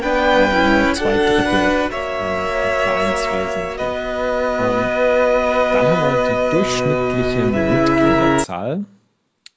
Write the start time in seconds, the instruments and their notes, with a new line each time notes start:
0.00 cello B3, viola D4, violin B4 G5
0.51 cello C#4, viola E4
0.95 cello D4, viola F#4, violin A4 F#5
1.45 violin B4
1.91 cello A#3, violin C#5 E5
3.77 cello B3, violin B4 D#5
6.61 cello B2
7.52 cello C#3, viola E4, violin E5
8.02 violin A#4